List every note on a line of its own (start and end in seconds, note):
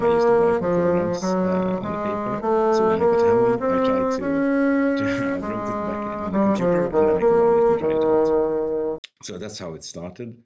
0.00 0.60 A#3
0.60 1.20 F3
1.20 1.80 F#3
1.82 2.41 G#3
2.41 2.98 A3
2.98 3.58 A#3
3.59 4.19 C4
4.19 5.39 C#4
5.41 6.31 G#3
6.32 6.58 G3
6.58 6.88 F3
6.91 7.19 D#3
7.19 7.79 A#3
7.79 8.98 D#3